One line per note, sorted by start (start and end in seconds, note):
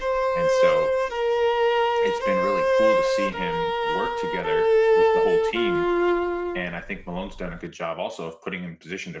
0.00 1.09 C5
1.09 2.20 A#4
2.20 3.31 C5
3.32 4.42 A#4
4.42 5.53 A4
5.53 6.64 F4